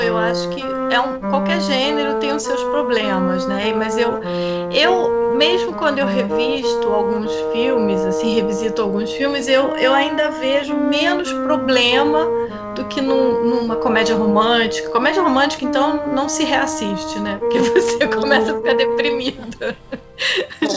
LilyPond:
\new Staff \with { instrumentName = "bassoon" } { \time 4/4 \tempo 4 = 100 f4 c'4 g4 a4 | b4 c'4 a4 f4 | ais4. gis8 g8 dis8 ais4 | dis1 |
dis'4.~ dis'16 d'4 c'4 ais16~ | ais8. gis4 ais4 dis4~ dis16~ | dis4 dis'4 d'4 dis'4~ | dis'4 ais4 a4 ais4 | }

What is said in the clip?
eu acho que é um, qualquer gênero tem os seus problemas, né? Mas eu, eu mesmo quando eu revisto alguns filmes, assim, revisito alguns filmes, eu, eu ainda vejo menos problema do que num, numa comédia romântica. Comédia romântica, então, não se reassiste, né? Porque você começa a ficar deprimida.